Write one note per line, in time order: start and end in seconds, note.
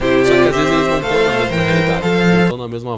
0.00 0.50 C3
0.00 0.26 E4
0.00 0.51 G4
0.00 0.24 C5
0.24 0.50 F4
0.24 0.50 D5
0.50 1.00 C4
0.50 1.01 G4
0.50 2.51 C5
0.50 1.01 E5
1.01 1.50 A3
1.01 1.49 A4
1.01 1.50 F5
1.49 2.00 E3
1.49 2.00 A#4
1.49 2.01 G5
2.01 2.51 F3
2.01 2.51 A4
2.01 2.51 F5